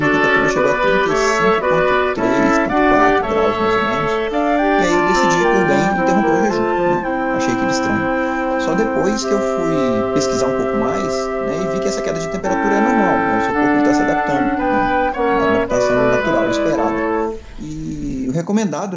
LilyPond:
<<
  \new Staff \with { instrumentName = "flute" } { \time 4/4 \tempo 4 = 111 d''2 e''4 d''4 | e''4 fis''4 e''2 | f''8 g''8 a''4 g''2 | a''4 g''2.~ |
g''4 e''2.~ | e''2. g''4~ | g''4 fis''2 g''4 | fis''8 e''8 d''4 e''8 d''8 cis''4 | }
  \new Staff \with { instrumentName = "oboe" } { \time 4/4 a'4 b'4 cis''4 b'4 | a'4 d''4 cis''2 | d''2. c''4~ | c''1~ |
c''1~ | c''2. a'4~ | a'2. b'4 | cis''4 b'2 a'4 | }
  \new Staff \with { instrumentName = "clarinet" } { \time 4/4 fis'4. g'4 a'8 fis'4 | e'4 fis'8 g'8 a'2~ | a'8 g'8 f'2 e'4 | f'4 e'2.~ |
e'4 g'2.~ | g'2. e'4~ | e'4 d'2. | cis'4 fis'4 e'2 | }
  \new Staff \with { instrumentName = "bassoon" } { \time 4/4 d'8 cis'8 b4 a4 b4 | cis'4 d'4 a2 | d'4. c'8 ais8 g8 c'8 ais8 | a8 f8 c'2.~ |
c'1~ | c'2. cis'4~ | cis'4 d'4. cis'8 b4 | ais4 b8 a8 gis4 a4 | }
>>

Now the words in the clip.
minha temperatura chegou a 35,3, graus mais ou menos. E aí eu decidi, por bem, interromper o jejum. Né? Achei aquilo estranho. Só depois que eu fui pesquisar um pouco mais né, e vi que essa queda de temperatura é normal, né? o seu corpo está se adaptando, né? a adaptação natural, esperada. E o recomendado